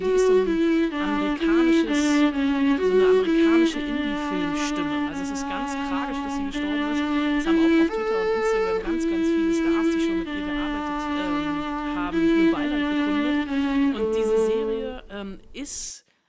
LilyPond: \new Staff \with { instrumentName = "viola" } { \time 4/4 \tempo 4 = 129 fis'4 e'4 d'4 e'4 | d'4 cis'4 fis'4 e'4 | d'2. cis'4~ | cis'2 d'2 |
e'4 a'2 e'4~ | e'2 d'2~ | d'2 e'4 d'4~ | d'4 cis'4 a2 | }